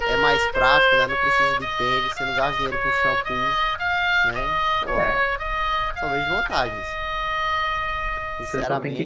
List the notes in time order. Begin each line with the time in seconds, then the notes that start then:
0.00 A#4
0.53 C5
1.08 C#5
1.61 D#5
2.15 F5
2.41 D#5
2.70 C#5
3.24 D#5
3.78 F5
4.34 D#5
4.86 C#5
5.39 D#5
5.95 F5
6.50 D#5